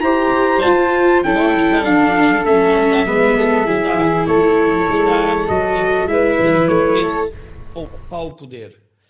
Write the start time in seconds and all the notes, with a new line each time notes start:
0.00 E4 G4 C5 A#5
0.61 F4 A5
1.23 C#4 E4 A4 G5
1.83 D4 F5
2.45 A3 C#4 E5
3.06 G#3 B3 B4
3.36 A4
3.65 F#3 E4 G#4
3.96 E3
4.26 A3 A4 C#5
4.88 G#3
5.47 F#3 F#4 D#5
6.06 G#3 E4 B4 E5
6.39 E3
6.67 A3 C#5
7.01 A4